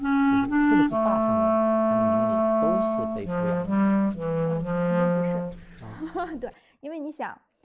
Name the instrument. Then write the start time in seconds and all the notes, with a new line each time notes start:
clarinet
0.00 C#4
0.47 D4
0.89 A3
3.23 F3
3.65 G3
4.14 E3
4.60 F3